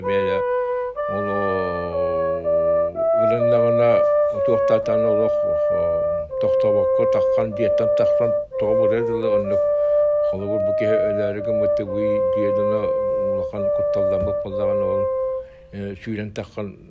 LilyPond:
\new Staff \with { instrumentName = "horn" } { \time 4/4 \tempo 4 = 124 b'2 d''2 | cis''4 d''4 e''4 d''4~ | d''4 cis''4 d''2~ | d''4 c''2~ c''8 d''8~ |
d''4. c''4 ais'8 c''8 d''8~ | d''4. dis''2 d''8~ | d''8 c''2.~ c''8 | d''2 c''2 | }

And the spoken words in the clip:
бея ол ылыннагына туктатан олох тохтобокко таккан диеттан таккан тобуредылы оннук холобур буке өләрігі мұтты бұй диедіна улахан құтталдан бұп болдаған ол сүйрен таққан